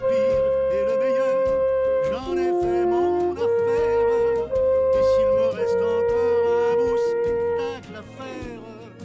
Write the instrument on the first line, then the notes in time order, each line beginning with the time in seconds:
horn
0.00 C5
2.26 F4
3.36 A#4
4.49 C5
5.57 A#4